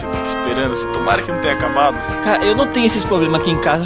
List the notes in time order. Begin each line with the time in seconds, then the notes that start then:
0.00 A3 C4 C5 D#5
0.62 A#3 F4 A#4 C#5
1.26 C4 D#4 G#4 C5
1.58 C#4
1.88 D#4 G4 A#4
2.97 A4
3.12 A#3 F4 A#4 C#5
3.47 G#4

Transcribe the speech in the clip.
você fica esperando, assim, tomara que não tenha acabado. Cara, eu não tenho esses problemas aqui em casa